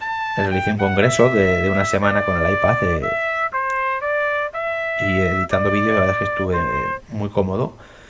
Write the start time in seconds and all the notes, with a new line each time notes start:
0.00 A5
0.50 G5
0.78 F#5
1.00 E5
2.01 D5
3.01 E5
3.52 C5
4.00 D5
4.53 E5
5.50 D5
6.52 C5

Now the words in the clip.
realicé un congreso de, una semana con el iPad eh, y editando vídeos, la verdad es que estuve eh, muy cómodo.